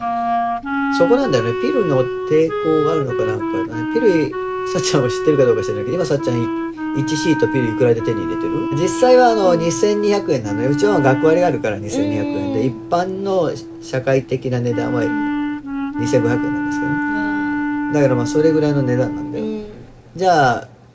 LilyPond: \new Staff \with { instrumentName = "clarinet" } { \time 4/4 \tempo 4 = 98 ais4 cis'4 fis'2 | gis'4 fis'8 e'8 dis'4 fis'4~ | fis'2 e'4 dis'4~ | dis'4 e'2.~ |
e'4 d'2 e'4~ | e'1 | d'4. cis'8 d'2~ | d'1 | }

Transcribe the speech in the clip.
そこなんだよね。ピルの抵抗があるのかなんかね。ピルさっちゃんは知ってるかどうか知らないけど今さっちゃん 1シートピルいくらで手に入れてる？実際はあの、2200円なのねうちは学割があるから2200円で、うん。一般の社会的な値段はん。2500円なんですけどね。だからまあそれぐらいの値段なんだよ、うん。じゃあ